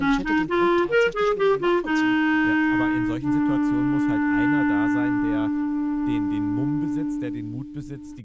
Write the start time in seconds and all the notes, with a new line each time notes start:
0.00 C#4
0.23 D#4
0.48 F4
0.88 A#4
1.13 G#4
1.36 G4
1.59 F4
1.83 D#4
3.18 D4